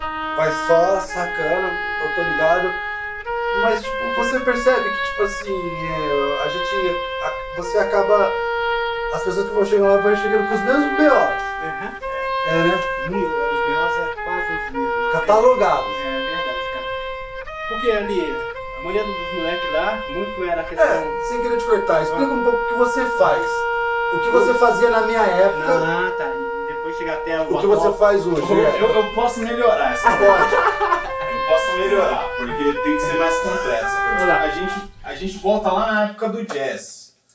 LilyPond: \new Staff \with { instrumentName = "oboe" } { \time 4/4 \tempo 4 = 55 dis'4 gis'2 ais'8 c''8 | cis''4 c''2 ais'4~ | ais'4 g'2 c''4 | ais'4 gis'8 ais'8 c''2 |
dis''8 ais'8 c''2 ais'4~ | ais'1~ | ais'2 c''4 d''4~ | d''8 c''4 b'16 a'16 b'4 g'4 | }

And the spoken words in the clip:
vai só sacando, eu tô ligado. Mas, tipo, você percebe que, tipo assim, é, a gente. a- você acaba. As pessoas que vão chegando lá vão chegando com os mesmos BOs. Uhum. É, né? Muito, os BOs é quase os mesmos. Catalogados. É, é verdade, cara. Porque ali, a maioria dos moleques lá, muito era a questão. É, sem querer te cortar, explica um pouco o que você faz. O que você fazia na minha época, Ah, tá. E e depois chegar até o. o que você faz hoje. Eu, é. eu, eu posso melhorar essa Pode. Eu posso melhorar, porque tem que ser mais completa essa pergunta. A gente, a gente volta lá na época do jazz.